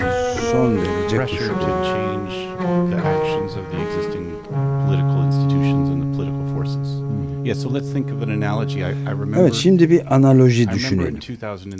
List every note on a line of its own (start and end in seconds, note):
0.00 0.37 B3
0.38 0.75 A#3
0.75 1.50 G#3
1.51 2.62 F#3
2.62 3.00 F3
3.01 3.76 D#3
3.76 4.50 G#3
4.50 10.12 C#3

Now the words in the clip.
son derece kuşkuluyum. Political institutions and the political forces. Hmm. Yeah, so let's think of an analogy. I, I remember, evet, şimdi bir analoji düşünelim.